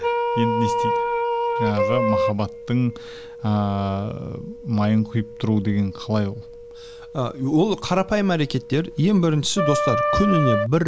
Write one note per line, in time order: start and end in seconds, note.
0.00 1.73 A#4
1.75 2.32 C5
2.32 9.53 A#4
9.55 10.66 D5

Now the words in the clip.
Енді не істейді? Жаңағы махаббаттың ә, майын құйып тұру деген қалай ол? Ә, ол қарапайым әрекеттер. Ең біріншісі достар күніне бір